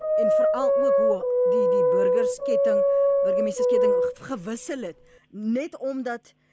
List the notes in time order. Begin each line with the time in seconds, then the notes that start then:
0.00 D#5
0.57 C#5
1.19 B4
2.38 C#5
3.56 B4